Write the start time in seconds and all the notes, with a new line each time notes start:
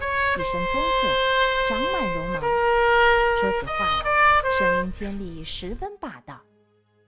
0.00 C#5
0.38 C5
2.41 A#4
3.66 D#5
4.04 D5
4.43 C5